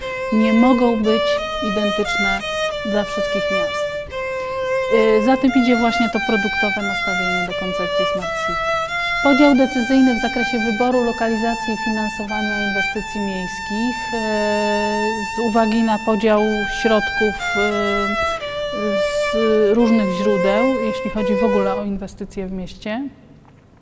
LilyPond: \new Staff \with { instrumentName = "violin" } { \time 4/4 \tempo 4 = 88 c''4. d''8 dis''4 f''8 dis''8 | d''2 c''2 | f''4 g''4 f''4 d''4 | e''4 f''4 g''2 |
a''2 g''4 a''4~ | a''1 | g''4. f''8 e''4 d''4~ | d''4 c''2 b'4 | }